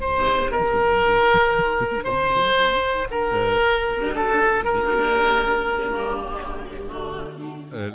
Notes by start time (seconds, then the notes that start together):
0.00 C5
0.51 A#4
2.04 C5
3.11 A#4
4.15 A4
4.64 A#4